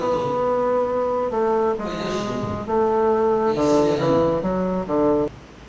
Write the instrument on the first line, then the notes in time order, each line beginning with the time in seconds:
bassoon
0.00 B3
1.30 A3
1.78 G#3
2.66 A3
3.55 D3
3.98 E3
4.42 F#3
4.86 D3